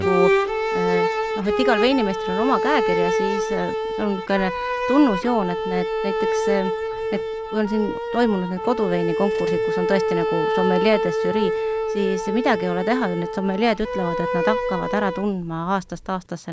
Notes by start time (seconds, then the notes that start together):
0.00 G4
0.47 A4
1.44 G#4
1.90 A4
4.28 B4
5.24 A4
7.62 A#4
8.54 A4
13.83 B4